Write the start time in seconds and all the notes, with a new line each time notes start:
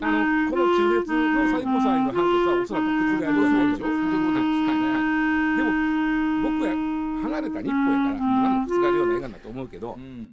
0.00 D#4
0.52 F4
1.05 D#4
1.61 C4
2.11 F4
2.70 D#4
3.22 D4
3.79 D#4
7.63 C#4
8.15 C4
8.66 F4